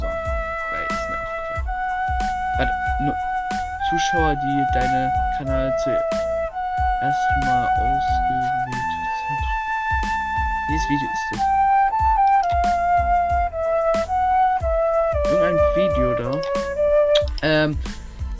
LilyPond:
\new Staff \with { instrumentName = "flute" } { \time 4/4 \tempo 4 = 111 e''2. fis''4~ | fis''2. g''4 | fis''2 e''2 | fis''1 |
a''1~ | a''4 g''4 a''8 g''8 f''4~ | f''4 e''4 fis''4 e''4 | d''2 cis''4 d''4 | }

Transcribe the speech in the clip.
sagen. Weil ist mir aufgefallen. Warte, nur Zuschauer, die deine Kanal zuerst mal ausgewählt Zentrum. Welches Video ist das? Irgendein Video da. Ähm.